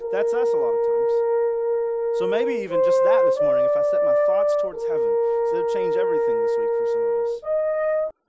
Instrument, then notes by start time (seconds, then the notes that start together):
horn
0.00 A#4
2.69 C5
3.36 D5
4.73 A#4
7.42 D#5